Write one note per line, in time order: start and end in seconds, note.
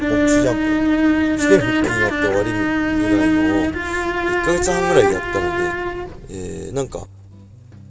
0.00 0.46 D4
0.46 1.38 D#4
1.38 1.60 D4
1.60 1.83 D#4
1.88 2.09 F4
2.09 2.32 D4
2.33 3.73 D#4
3.73 4.65 F4
4.65 5.12 G4
5.12 6.05 F4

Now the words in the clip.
ボックスジャンプ。して腹筋やって終わりぐらいのを 1ヶ月半ぐらいやったらね、えー、なんか